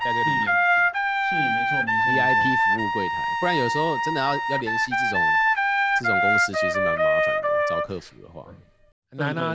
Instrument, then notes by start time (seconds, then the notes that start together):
trumpet
0.00 A#5
0.46 F5
0.93 G5
1.86 A5
2.78 A#5
4.65 A5
4.90 G5
5.14 A5
5.55 G5
6.03 F5
6.53 D#5
6.74 D5
6.97 D#5
7.42 D5